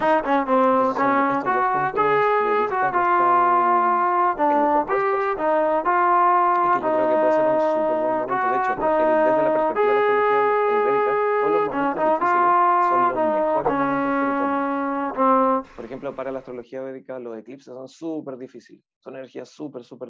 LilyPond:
\new Staff \with { instrumentName = "trombone" } { \time 4/4 \tempo 4 = 123 dis'8 cis'8 c'4 cis'4 fis'4 | gis'4. fis'8 f'2~ | f'4 d'4 g'4 dis'4 | f'2 dis'2~ |
dis'4 fis'4 dis'2 | gis'1 | cis'8 dis'8 f'2 dis'4 | cis'2. c'4 | }